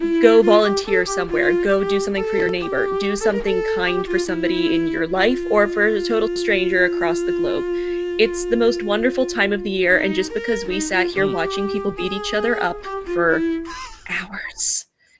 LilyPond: \new Staff \with { instrumentName = "viola" } { \time 4/4 \tempo 4 = 140 e'4 f'8 g'8 a'8 g'8 f'4 | g'4 a'4 g'4. a'16 ais'16 | a'4 g'8 f'8 e'2 | f'1~ |
f'1~ | f'2. dis'4 | ais'4 dis'8 f'8 g'2 | gis'2 g'8 f'8 e'4 | }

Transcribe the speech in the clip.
go volunteer somewhere. Go do something for your neighbor. Do something kind for somebody in your life or for a total stranger across the globe. It's the most wonderful time of the year. And just because we sat here Mm. watching people beat each other up for hours